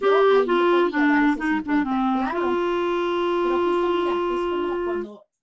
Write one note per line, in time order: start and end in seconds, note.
0.01 0.46 G4
0.46 0.90 F4
0.90 1.37 D4
1.37 1.60 D#4
1.65 1.83 D4
1.83 2.30 C4
2.31 5.06 F4